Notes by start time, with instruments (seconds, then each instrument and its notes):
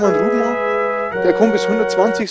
0.00 tuba G#3, trombone G#4, horn B4, trumpet E5
1.11 tuba F#3, trombone A#4, horn C#5, trumpet F#5